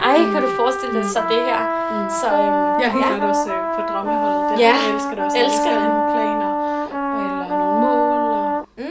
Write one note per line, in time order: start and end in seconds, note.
0.00 1.14 G4
1.15 2.29 E4
2.29 2.87 D4
2.91 3.18 C4
3.18 3.46 D4
3.46 4.04 E4
4.04 4.61 D4
4.62 5.17 C#4
5.17 6.90 D4
6.91 7.48 C#4
7.48 8.63 D4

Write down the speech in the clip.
Ej, mm. kan du forestille dig så det her? Mm. Så øhm, Jeg er helt ja. klart også øh, på drømmeholdet der. Ja, Jeg elsker det også. elsker jeg elsker at det. have nogle planer, eller nogle mål og mm.